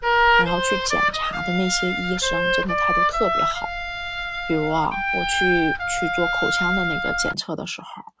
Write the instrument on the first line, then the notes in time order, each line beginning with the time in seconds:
oboe
0.02 A#4
0.45 C5
0.89 D5
1.12 D#5
1.32 F5
2.21 C5
2.68 D5
3.12 E5
3.54 F5
4.91 G5
5.79 F5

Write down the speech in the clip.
然后去检查的那些医生，真的态度特别好。比如啊，我去去做口腔的那个检测的时候，